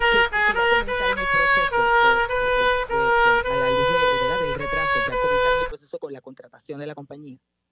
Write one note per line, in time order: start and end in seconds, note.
0.00 0.28 A#4
0.32 0.54 G#4
0.54 0.83 A#4
0.87 1.15 B4
1.16 1.71 C#5
1.71 2.28 A#4
2.29 2.86 B4
2.89 3.44 A#4
3.44 4.58 B4
4.59 5.11 C#5
5.11 5.68 B4